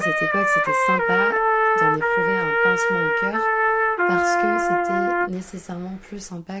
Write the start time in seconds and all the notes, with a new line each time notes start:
0.00 D#5
0.32 D5
0.66 C5
0.98 A#4
1.32 A4
2.01 A#4
3.33 A4
3.98 F4